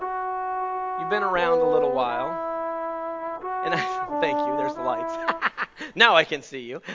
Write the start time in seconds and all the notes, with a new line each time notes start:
0.00 F#4
1.37 B3
2.05 E4
3.41 F#4
4.08 D4
4.74 E4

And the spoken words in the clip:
You've been around a little while. And I, thank you, there's the lights. now I can see you.